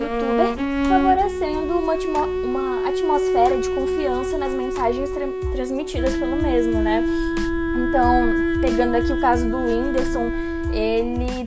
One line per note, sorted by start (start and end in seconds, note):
0.00 0.57 A#3
0.57 1.16 C#4
1.19 5.94 F#4
5.95 11.25 E4